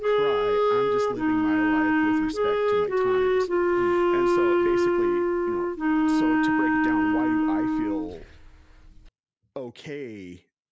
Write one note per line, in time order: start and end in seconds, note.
0.00 1.15 G#4
1.15 2.31 D#4
2.32 2.87 G#4
2.87 3.45 F#4
3.47 5.76 F4
5.76 8.07 D#4